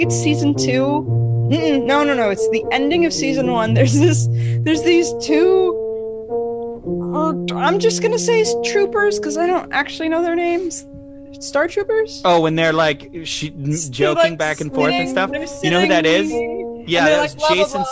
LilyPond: \new Staff \with { instrumentName = "tuba" } { \time 4/4 \tempo 4 = 114 ais,4 c4 ais,4 ais4~ | ais8 a8 ais8 fis8 dis8 f8 ais,4~ | ais,4 ais4 a2 | ais4 f2. |
ais4 gis4 cis'2~ | cis'1~ | cis'1 | c'4 cis'4 dis'4 ais4 | }